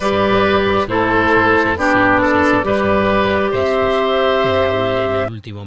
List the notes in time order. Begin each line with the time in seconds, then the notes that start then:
0.00 G3 G4 B4 D5
0.87 A3 E4 A4 C5
1.76 B3 D4 G4 D5
2.21 A4
2.62 G3 G4 B4
3.51 C4 C5 E5